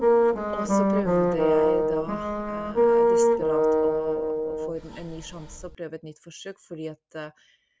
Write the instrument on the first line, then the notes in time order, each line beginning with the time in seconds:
bassoon
0.00 A#3
0.34 G#3
0.67 G3
1.05 F3
1.36 D#3
2.07 G#3
2.74 A#3
3.38 D#3